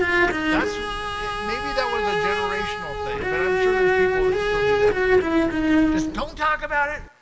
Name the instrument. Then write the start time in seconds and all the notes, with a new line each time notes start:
cello
0.00 F4
0.31 D#4
0.60 G#4
3.21 F#4
4.32 G#4
4.91 F#4
5.21 E4
5.50 D#4